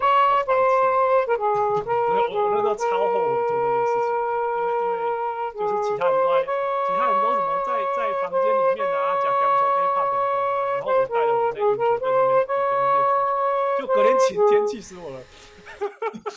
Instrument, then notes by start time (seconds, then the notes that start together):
saxophone
0.00 C#5
0.46 C5
1.27 A#4
1.37 G#4
1.85 A#4
2.30 G#4
2.77 A#4
5.53 G#4
5.99 C5
6.44 C#5
8.30 C5
8.76 C#5
10.84 C5
11.08 A#4
11.55 G#4
11.76 A#4
12.00 C5
12.46 C#5
13.86 C5
14.31 G#4